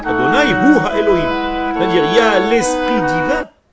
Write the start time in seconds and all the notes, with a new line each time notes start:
0.00 A3 D#4 F#4 F#5
0.46 F#3
0.88 G#3 E4 B4 E5
1.30 F#5
1.73 A3 C#5
2.57 B3 D#4 B4
3.01 F#4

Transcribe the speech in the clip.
Adonai hu ha Elohim. C'est-à-dire, il y a l'esprit divin